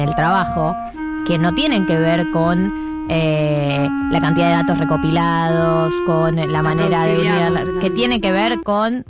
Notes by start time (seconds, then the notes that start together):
0.00 A#3
0.93 D#4
3.63 C#4
5.45 F4
6.37 F#4
8.19 E4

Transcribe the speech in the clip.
el trabajo que no tienen que ver con eh, la cantidad de datos recopilados, con la, manera de unir, que tiene que ver con